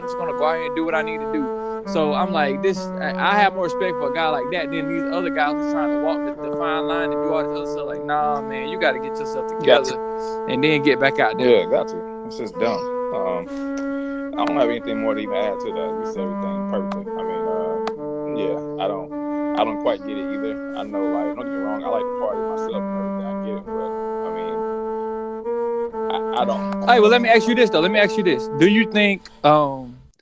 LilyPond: \new Staff \with { instrumentName = "bassoon" } { \time 4/4 \tempo 4 = 66 b4 a4 g4 fis4 | b4 cis'4 d'4 d4~ | d4 a2.~ | a4.~ a16 b4 cis'4 d'16~ |
d'16 cis'8 b8 a8 g4 a4 d16~ | d4 d'4 cis'4 d'8 cis'8 | b8 a8 g4 a2 | ais8 a8 g4 a2 | }